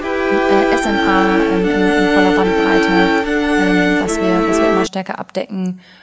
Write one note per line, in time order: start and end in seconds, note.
0.00 0.83 E4
0.00 0.81 G4
0.00 0.81 B4
0.00 1.63 G5
0.81 1.61 C#4
0.81 1.63 E4
0.81 4.46 A4
1.61 2.43 D4
1.61 2.42 D4
1.61 2.44 F#5
2.42 3.24 C#4
2.42 3.23 E4
2.42 3.25 G5
3.24 4.05 D4
3.24 4.06 F#5
4.06 4.86 A3
4.06 4.86 E4
4.06 4.86 E5
4.48 4.86 G4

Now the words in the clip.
äh, SMA ähm, in, in voller Bandbreite, ähm, was wir, was wir immer stärker abdecken.